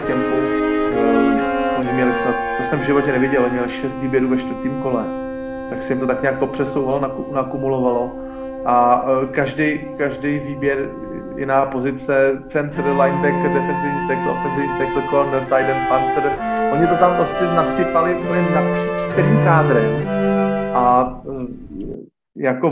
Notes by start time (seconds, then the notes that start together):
0.00 C4 D#4 G#4 D#5
0.92 C#4 F5
1.39 C4
1.82 A#3 F4 C#5 G5
2.73 C4 C5 G#5
3.66 E4 G5
12.74 F3 F4 A5
14.59 F4
15.46 E4 G4 G5
16.36 A3 A4 F5
16.82 B3 G4 D5
17.30 C4 E5
17.75 C5
18.21 F3 A4 D5
19.09 D3 F4 B4
19.60 A4
19.99 G3 G4 B4 E5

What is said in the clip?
kempu. Eh, oni měli snad, to jsem v životě neviděl, oni měli šest výběrů ve čtvrtém kole. Tak se jim to tak nějak popřesouvalo, nakumulovalo a každý, každý výběr, jiná pozice, center, linebacker, defensivní tackle, offensivní tackle, corner, tight end, punter, oni to tam prostě nasypali úplně napříč celým kádrem a jako